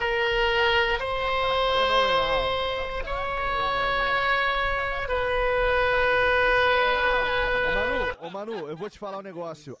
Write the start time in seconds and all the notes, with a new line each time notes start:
0.00 A#4
0.99 C5
3.06 C#5
5.08 B4